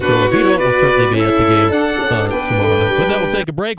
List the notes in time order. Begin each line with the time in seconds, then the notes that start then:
0.00 B3 D4 F#4 B4
0.29 E4 C#5
0.56 F#4 B4 D5
1.12 C#4 E4 A4
1.19 E5
1.69 D4 F#5
1.98 C#4
2.30 B3 B4 G5
2.60 A3
2.88 G3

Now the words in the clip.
So uh, Vito will certainly be at the game uh, tomorrow night. With that, we'll take a break.